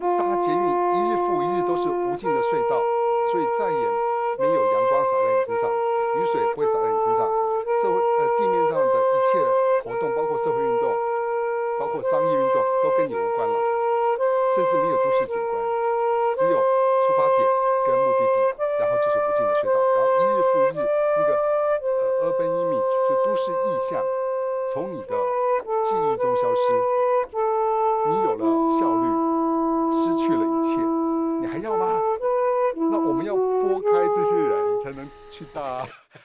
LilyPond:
\new Staff \with { instrumentName = "saxophone" } { \time 4/4 \tempo 4 = 55 f'2 ais'2 | c''4 ais'4 a'4 ais'4 | c''4 ais'2 c''4 | ais'4 c''4 ais'4 c''4~ |
c''4 d''4 c''4 d''4 | c''2. b'8 a'8 | b'4 a'4 e'2~ | e'4 a'8 b'8 e'8 fis'8 gis'4 | }